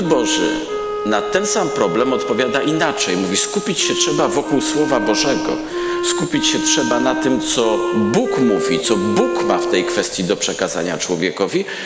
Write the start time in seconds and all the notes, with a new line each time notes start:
0.00 D#4
0.64 G#4
3.78 F4
4.41 D#4
5.68 F4
6.29 D#4
7.58 F4
8.21 G4
8.83 F4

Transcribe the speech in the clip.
Boży na ten sam problem odpowiada inaczej. Mówi, skupić się trzeba wokół Słowa Bożego. Skupić się trzeba na tym, co Bóg mówi, co Bóg ma w tej kwestii do przekazania człowiekowi,